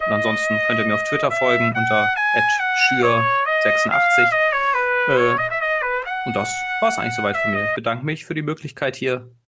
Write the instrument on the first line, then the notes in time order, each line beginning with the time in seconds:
trumpet
0.00 D#5
1.29 E5
1.74 F#5
2.15 G#5
2.59 F#5
3.02 C#5
3.45 D#5
3.90 F5
4.31 D#5
4.52 C#5
4.74 B4
5.17 C#5
5.38 D#5
5.50 E5
5.60 D#5
5.82 B4
6.05 F#5
7.34 E5
7.55 D#5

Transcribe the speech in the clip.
Und ansonsten könnt ihr mir auf Twitter folgen unter schür86. Äh, und das war es eigentlich soweit von mir. Ich bedanke mich für die Möglichkeit hier